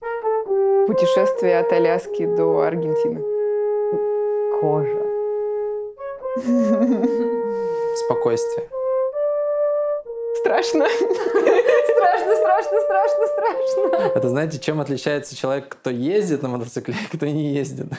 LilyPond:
\new Staff \with { instrumentName = "horn" } { \time 4/4 \tempo 4 = 133 ais'8 a'8 g'4 c''4 ais'4~ | ais'8 gis'4. ais'4 gis'4~ | gis'1~ | gis'4~ gis'16 cis''8 c''8 cis''4 ais'8.~ |
ais'2.~ ais'16 c''8.~ | c''16 d''2 ais'4.~ ais'16~ | ais'2 d''4 dis''4 | d''2 c''2 | }